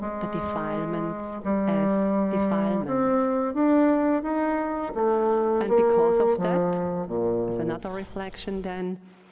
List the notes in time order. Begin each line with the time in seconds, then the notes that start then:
0.00 G#3
1.44 G3
2.86 C4
3.54 D4
4.22 D#4
4.94 A3
5.68 A#3
6.37 F3
7.07 A#2